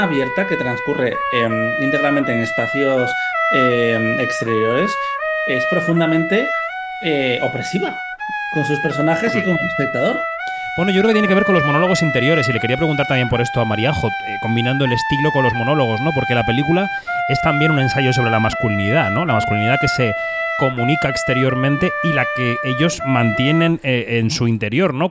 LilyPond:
\new Staff \with { instrumentName = "trumpet" } { \time 4/4 \tempo 4 = 81 b'4. cis''8 dis''4 e''4 | fis''8 e''8 dis''4 cis''4 dis''4 | e''4 fis''2 gis''4 | e''2 fis''4 d''4 |
e''4 fis''4 g''2 | a''4 g''2 f''4 | g''4 e''4 f''4 e''4 | f''8 e''8 d''2 e''4 | }